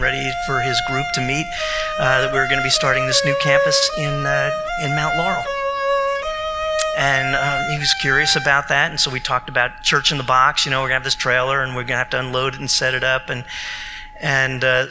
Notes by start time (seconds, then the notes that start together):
0.02 F5
1.58 D#5
2.34 F5
2.73 D#5
3.12 C#5
3.89 D#5
4.67 F5
5.45 C#5
6.22 D#5
7.00 F5
7.79 G5
8.54 G#5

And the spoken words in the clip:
ready for his group to meet, uh, that we were going to be starting this new campus in uh, in Mount Laurel. And uh, he was curious about that, and so we talked about church in the box. You know, we're gonna have this trailer, and we're gonna have to unload it and set it up, and and uh,